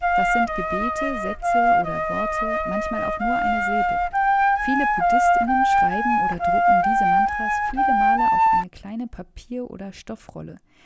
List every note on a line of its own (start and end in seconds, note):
0.01 0.46 F5
0.46 1.37 D#5
1.41 1.83 F5
1.83 3.19 D#5
3.19 4.10 F5
4.12 4.56 G5
4.56 4.99 G#5
4.99 5.45 F5
5.46 5.88 G5
5.88 6.34 G#5
6.39 6.82 F5
6.82 7.26 G5
7.26 7.72 G#5
7.75 8.17 G5
8.17 8.63 A5